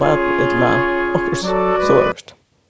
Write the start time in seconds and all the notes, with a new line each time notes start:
0.00 C#3 F4 G#4 C#5
1.40 F#3 F#4 D5
1.46 A4
1.79 G#3 B4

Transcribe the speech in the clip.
bøtene et eller annet så øverst.